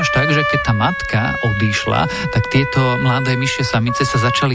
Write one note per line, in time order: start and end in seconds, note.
0.00 0.64 D5
0.64 1.91 C#5
1.91 3.83 B4
3.87 4.45 C#5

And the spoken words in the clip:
až tak, že keď tá matka odišla, tak tieto mladé myšie samice sa začali